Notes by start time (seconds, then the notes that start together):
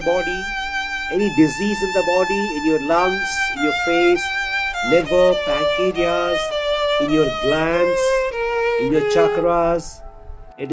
0.00 G5
1.18 A5
2.97 G5
3.56 F5
4.15 G5
4.73 F5
5.05 D#5
5.31 D5
5.94 D#5
6.50 D5
7.08 D#5
7.72 C5
8.31 A#4
8.93 G#4